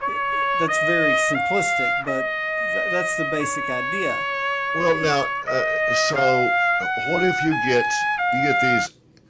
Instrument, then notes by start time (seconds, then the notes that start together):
trumpet
0.00 C#5
0.68 D#5
1.34 F5
2.06 D#5
3.39 C#5
5.46 D#5
6.15 F5
6.81 F#5
7.50 G#5
8.18 F5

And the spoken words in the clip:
that's very simplistic, but th- that's the basic idea. Well, now, uh, so what if you get you get these?